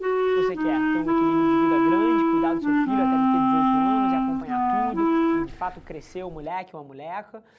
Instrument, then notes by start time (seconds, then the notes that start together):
clarinet
0.00 F#4
0.53 D#4
1.04 E4
2.61 D4
2.85 C4
4.46 B3
4.93 E4